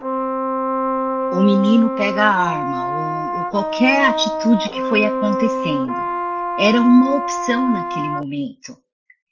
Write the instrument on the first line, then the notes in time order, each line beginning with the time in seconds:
trombone
0.00 C4
2.35 F4
3.52 D#4
4.70 C4
5.87 F4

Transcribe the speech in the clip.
o menino pega a arma, ou, ou qualquer atitude que foi acontecendo, era uma opção naquele momento.